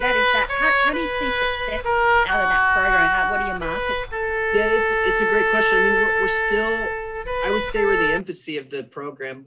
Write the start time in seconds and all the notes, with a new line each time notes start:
0.00 B4
0.48 C#5
0.92 B4
1.84 A#4
2.27 F#4
3.60 B4
4.11 A4
7.26 B4
7.74 A4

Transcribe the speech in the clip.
that. Is that how how do you see success out of that program? How what are your markers? Yeah, it's it's a great question. I mean, we're we're still I would say we're in the infancy of the program.